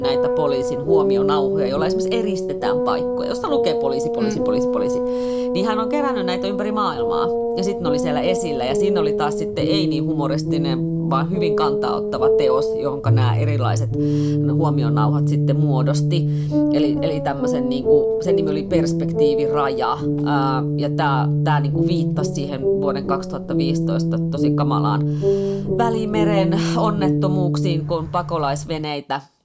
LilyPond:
\new Staff \with { instrumentName = "tuba" } { \time 4/4 \tempo 4 = 69 b4 g4 fis4 b4 | ais4 b2. | ais4 b8 ais8 gis4 dis4 | e4 gis4 a4 a,4 |
d2. d'8 cis'8 | b8 a8 g8 e8 a4 d4~ | d4 e8 fis8 g8 fis8 e4 | d4 g8 fis8 e4 d4 | }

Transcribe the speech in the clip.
näitä poliisin huomionauhoja, joilla esimerkiksi eristetään paikkoja, josta lukee poliisi, poliisi, mm. poliisi, poliisi. Niin hän on kerännyt näitä ympäri maailmaa ja sitten oli siellä esillä ja siinä oli taas sitten ei niin humoristinen, vaan hyvin kantaa teos, johon nämä erilaiset huomionauhat sitten muodosti. Eli, eli tämmöisen, niin kuin, sen nimi oli Perspektiiviraja, ää, ja tämä, tämä niin kuin viittasi siihen vuoden 2015 tosi kamalaan Välimeren onnettomuuksiin, kun pakolaisveneitä